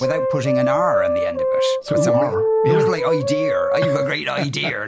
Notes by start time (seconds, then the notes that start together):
0.00 C5
0.44 D5
1.34 C5
1.86 D5
2.29 A4
2.97 B4
3.19 C#5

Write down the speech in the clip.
without putting an R on the end of it. So, ooh, R, reason. It was like idea. I have a great idea.